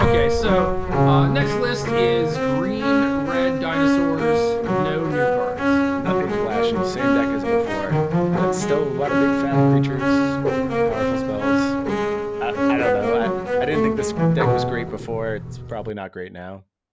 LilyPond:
\new Staff \with { instrumentName = "double bass" } { \time 4/4 \tempo 4 = 129 ais4 fis4 cis4 gis4 | ais4 c'4 cis'4 c'4 | cis'4 ais4 fis4 b4 | cis'4 fis8 gis8 ais8 fis8 cis'4 |
ais8 dis'8 dis8 f8 fis8 gis4 cis'8~ | cis'8 cis4 cis'4 c'8 ais8 c'8~ | c'8 cis'4 gis4. cis'8 b8 | ais8 fis8 b8 a8 gis8 e8 b,4 | }